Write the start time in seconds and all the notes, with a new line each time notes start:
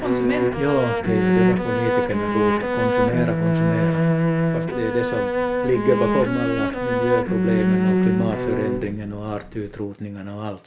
0.00 B2
0.52 A#3
1.06 F#3
1.57 B3
2.12 G#3
2.61 B3
3.12 E3
4.70 B3
5.73 G#3
6.25 C#4
6.73 B3
7.27 F#3
8.30 B2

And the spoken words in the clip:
konsument. Ja, det är ju det vad politikerna ropar, konsumera, konsumera. Fast det är det som ligger bakom alla miljöproblemen och klimatförändringen och artutrotningarna och allt,